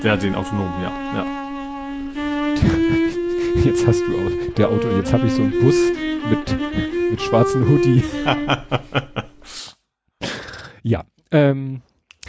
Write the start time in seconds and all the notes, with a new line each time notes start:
0.00 C#4
2.15 D4
2.64 E4
3.11 F4
4.56 A#3
5.03 C4
5.51 F4
5.95 D#4
6.20 D4
6.47 C4
6.58 D4
6.70 D#4
6.91 F4
7.18 G4
7.63 F4
7.98 D#4
8.10 D4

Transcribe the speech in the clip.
Der hat den autonomen, ja, ja. Jetzt hast du auch der Auto, jetzt habe ich so einen Bus mit, mit schwarzen Hoodie. ja, ähm,